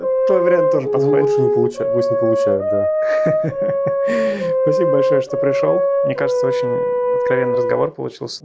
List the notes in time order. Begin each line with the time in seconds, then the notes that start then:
0.00 C5
0.82 G#4
1.74 C#5
2.59 D#5
3.49 C#5
4.38 C5
5.27 C#5
6.15 B4